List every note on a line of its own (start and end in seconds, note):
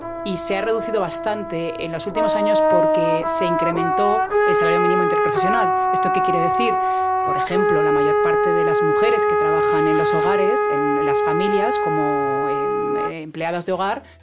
0.00 2.14 E4
2.14 3.21 D#4
3.21 3.75 E4
3.75 4.29 F#4
4.30 5.35 G#4
5.35 7.49 F#4
7.50 13.11 G#4